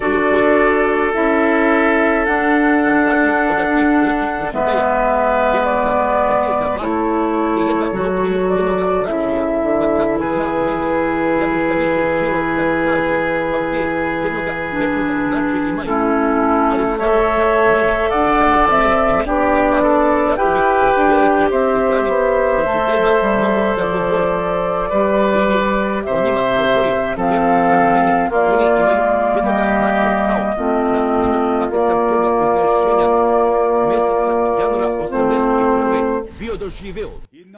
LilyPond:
<<
  \new Staff \with { instrumentName = "flute" } { \time 4/4 \tempo 4 = 53 d''4 e''4 fis''2 | e''4 d''4 cis''4. d''8 | e''4 b'2.~ | b'2 a'4 e''4 |
fis''8 e''8 d''4 g''4 e''4~ | e''4 d''2 e''4 | f''4 d''4 dis''2 | d''2. c''4 | }
  \new Staff \with { instrumentName = "oboe" } { \time 4/4 a'1 | b'2 a'2~ | a'4 gis'2.~ | gis'2 e'4 cis''4 |
d''4 g'8 a'8 b'4 c''4~ | c''2 b'4 c''4 | a'4 f'4 g'4 f'4~ | f'1 | }
  \new Staff \with { instrumentName = "clarinet" } { \time 4/4 fis'4 e'4 d'2 | b2 e'4 fis'4 | e'1~ | e'4 d'4 cis'4 a'4~ |
a'4 d'4 g'2 | a'2 g'2 | c'4 ais2 c'4 | ais2. c'4 | }
  \new Staff \with { instrumentName = "bassoon" } { \time 4/4 d'4 cis'4 d'2 | gis2 a4 fis4 | cis8 d8 e2.~ | e2 a2 |
d'8 c'8 b4 e'8 d'8 c'8 b8 | a8 g8 f4 g4 c4 | f4 ais8 gis8 g4 a4 | ais2. a4 | }
>>